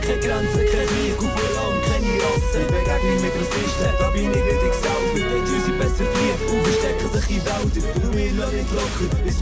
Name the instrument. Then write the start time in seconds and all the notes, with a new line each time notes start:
violin
0.00 G#4
1.22 C#5
2.01 A#4
2.40 B4
3.61 C#5
4.23 B4
4.80 A#4
5.19 F#4
5.98 B4
6.38 A4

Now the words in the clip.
Keine Grenzen, kein Krieg vor allem keine Rasse. Begegne mich mit Rassisten, da bin ich nicht ich selber. Die unsere besser fliehen und verstecken sich in Wälder Und wir lassen nicht locker, bis